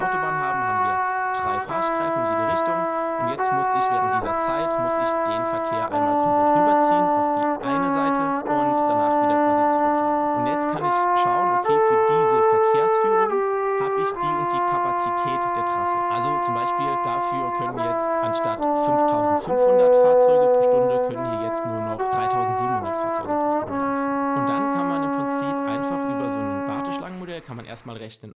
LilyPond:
\new Staff \with { instrumentName = "trombone" } { \time 4/4 \tempo 4 = 71 fis'2 e'2 | fis'4 e'2 d'4~ | d'4 cis'4 d'2~ | d'8. f'4 a'2 g'16~ |
g'8. f'2.~ f'16~ | f'4 e'4 d'4 b4~ | b4 e'4 fis'4 e'8 d'8 | cis'1 | }